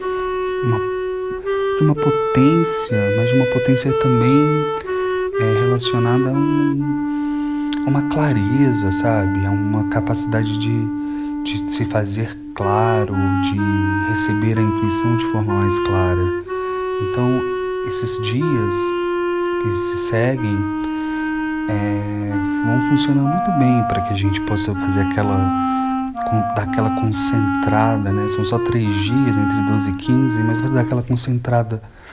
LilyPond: \new Staff \with { instrumentName = "clarinet" } { \time 4/4 \tempo 4 = 62 fis'4. g'8 a'4 b'4 | a'4 fis'8 g'8 fis'8 e'8 d'4~ | d'1~ | d'4 fis'8 cis'8 dis'4 e'4 |
f'4 fis'2 f'4~ | f'4 dis'2 d'4 | ais4 dis'8 cis'8 c'4 ais8 c'8 | cis'4 fis'8 f'16 dis'16 cis'4 dis'4 | }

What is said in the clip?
uma de uma potência, mas de uma potência também é, relacionada a, um, uma clareza, sabe? A uma capacidade de, de se fazer claro, de receber a intuição de forma mais clara. Então, esses dias que se seguem é, vão funcionar muito bem para que a gente possa fazer aquela dar aquela concentrada, né? São só três dias, entre 12 e 15, mas vai dar aquela concentrada,